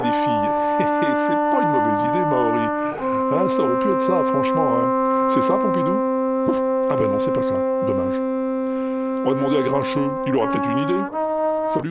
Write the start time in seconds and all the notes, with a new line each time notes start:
0.00 D4
2.99 C4
10.39 C#4
11.11 D#4